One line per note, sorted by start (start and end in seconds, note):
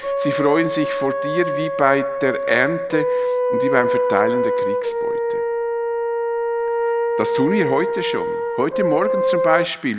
0.00 2.90 C#5
2.90 4.83 B4
4.83 8.70 A#4
8.71 9.68 C5